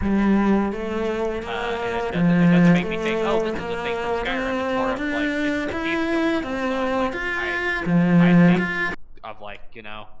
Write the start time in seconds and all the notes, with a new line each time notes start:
0.01 G3
0.72 A3
1.42 A#3
2.14 F3
2.82 A3
3.58 A#3
4.25 C4
4.97 D4
5.72 E4
6.43 C4
7.12 F4
7.85 F3
8.57 F4